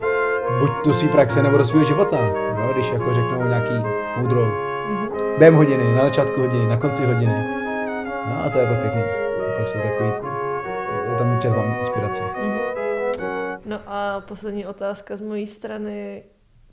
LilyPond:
<<
  \new Staff \with { instrumentName = "trumpet" } { \time 4/4 \tempo 4 = 141 f''4 cis''4 c''4 ais'4 | cis''4 dis''8 cis''8 c''4 cis''4 | ais'4 c''4 cis''2 | dis''1 |
f''4 gis''4. fis''8 f''4~ | f''2 dis''2 | cis''2. dis''4 | cis''4 dis''4 e''4 fis''4 | }
  \new Staff \with { instrumentName = "horn" } { \time 4/4 c''4. ais'8 a'4 f'4 | ais'2 gis'2 | ais'4 gis'2.~ | gis'1~ |
gis'1 | cis''2. c''4 | gis'4 ais'8 b'8 cis''4. b'8~ | b'8 ais'8 b'2 ais'4 | }
  \new Staff \with { instrumentName = "trombone" } { \time 4/4 f'2. cis'4 | f'4 dis'2 f'4 | dis'2 f'2 | c'1 |
cis'4 dis'8 cis'8 dis'4 cis'4 | gis'4 ais'2 gis'8 fis'8 | f'4 fis'2.~ | fis'2 gis'8 b8 cis'4 | }
  \new Staff \with { instrumentName = "tuba" } { \time 4/4 a4 ais4 f4 ais,4 | ais8 gis8 g4 gis8 fis8 f4 | g4 gis4 cis2 | gis1 |
cis'4 c'2 cis'4~ | cis'8 c'8 ais8 gis8 fis4 gis4 | cis4 fis8 gis8 ais8 fis8 b4 | fis4 b8 ais8 gis4 fis4 | }
>>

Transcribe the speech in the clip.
buď do své praxe nebo do svého života. Jo? Když jako řeknou nějaký moudro mm-hmm. během hodiny, na začátku hodiny, na konci hodiny. No a to je pak pěkný. To pak jsou takový, tam čerpám inspiraci. Mm-hmm. No a poslední otázka z mojí strany.